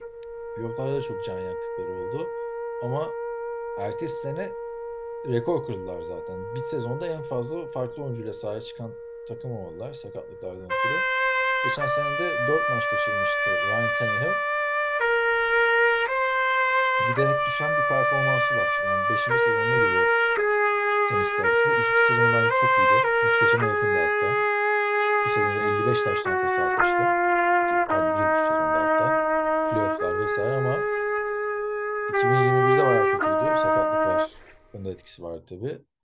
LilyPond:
\new Staff \with { instrumentName = "trumpet" } { \time 4/4 \tempo 4 = 56 ais'1~ | ais'1~ | ais'2 c''4 d''4~ | d''2 ais'4 c''4 |
d''2 ais'4 gis'4 | ais'4 c''8 ais'8 gis'2~ | gis'8 fis'8 f'4 dis'2 | gis'2 g'4 dis'4 | }